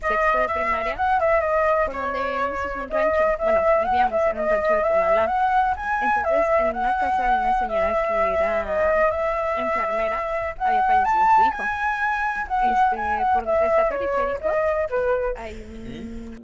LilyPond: \new Staff \with { instrumentName = "flute" } { \time 4/4 \tempo 4 = 125 dis''4 e''4 fis''8 e''8 dis''4 | cis''2 dis''4 e''4 | fis''8 e''8 dis''4 e''4 fis''4 | gis''4 e''4 fis''2 |
e''2 dis''4 e''4~ | e''2 fis''4 a''4 | gis''2 fis''4 gis''8 fis''8 | e''4 cis''4 dis''4 b'4 | }